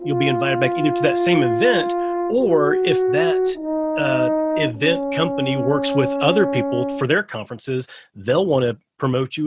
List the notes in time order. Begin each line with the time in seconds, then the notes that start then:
0.00 F4
2.39 F#4
3.55 D#4
4.73 C#4